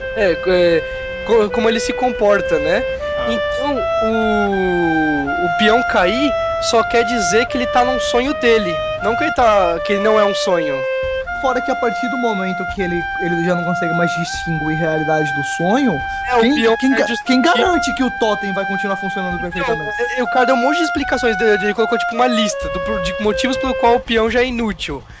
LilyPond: \new Staff \with { instrumentName = "clarinet" } { \time 4/4 \tempo 4 = 80 c''2 b'4 c''4 | d''4 e''8 f''8 g''4 f''4 | e''4 f''4 d''4 dis''4 | f''8 dis''8 d''4 c''4 f''4~ |
f''4 g''4 f''4 g''4~ | g''2 gis''4 f''4 | g''2 gis''4 f''4 | fis''4 f''8 dis''8 cis''4 c''4 | }